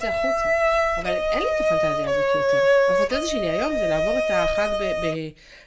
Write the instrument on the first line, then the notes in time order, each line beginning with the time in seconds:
violin
0.00 E5
1.04 D#5
2.06 C#5
3.10 D#5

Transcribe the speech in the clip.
זה החוצה. אבל אין לי את הפנטזיה הזאת יותר. הפנטזיה שלי היום זה לעבור את החג ב- ב-